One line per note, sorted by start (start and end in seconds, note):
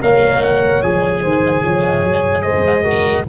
0.00 0.82 A#3
0.00 0.81 A#4
0.00 1.22 C#5
0.00 0.42 F5
0.43 0.82 F#5
0.82 1.22 F3
0.82 2.84 G#4
0.82 2.42 G#5
1.22 1.63 D#3
1.22 1.62 C5
1.63 2.04 F3
1.63 2.43 C#5
2.04 2.44 F#3
2.42 3.24 G#3
2.42 2.83 C5
2.42 3.23 D#5
2.83 3.24 F#4
2.83 3.23 A#4